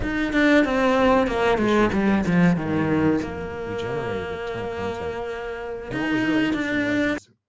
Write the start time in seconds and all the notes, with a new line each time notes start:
0.02 D#4
0.32 D4
0.64 C4
1.27 A#3
1.58 G#3
1.93 G3
2.26 F3
2.56 D#3
3.21 A#3
5.92 D#4
6.53 D4